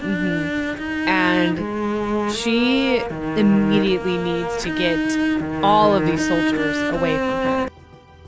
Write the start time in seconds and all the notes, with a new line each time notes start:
0.00 D4
0.77 D#4
1.57 G#3
2.34 A#3
3.10 D#3
3.87 A#3
4.65 D#4
5.40 D#3
6.16 D#4
6.56 D4
6.94 C4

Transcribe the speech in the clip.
Mm-hmm. and she immediately needs to get all of these soldiers away from her